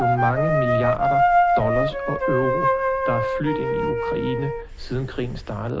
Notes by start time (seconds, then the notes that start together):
0.00 F5
0.16 G5
0.34 D#5
0.97 F5
1.59 D#5
1.91 C#5
2.19 C5
3.43 A#4